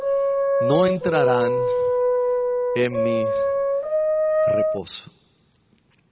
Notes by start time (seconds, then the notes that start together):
0.00 C#5
1.00 B4
2.91 C#5
3.83 D#5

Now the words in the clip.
no entrarán en mi reposo.